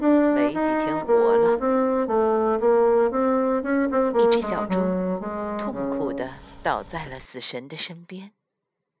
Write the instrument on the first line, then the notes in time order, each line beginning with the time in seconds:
bassoon
0.00 D4
0.53 D#4
1.07 A#3
1.59 C4
2.07 A3
2.60 A#3
3.11 C4
3.62 C#4
3.91 C4
4.13 A#3
4.41 G#3
4.68 F#3
5.20 G#3
5.72 C#3